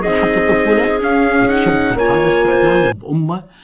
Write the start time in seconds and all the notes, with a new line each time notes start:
0.00 C4 D#4 G#4 D#5
0.99 C#4 F5
1.48 D#4 F#5
1.94 A#3 F4 C#5 G#5
2.47 C5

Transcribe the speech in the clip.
مرحلة الطفولة يتشبث هذا السعدان بأمه